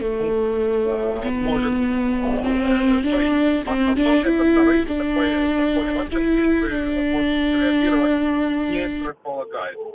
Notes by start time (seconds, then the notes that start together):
0.00 A3
1.23 B3
2.43 C4
3.03 D4
3.66 C4
3.96 D4
4.24 E4
4.87 D4
6.11 E4
6.69 D4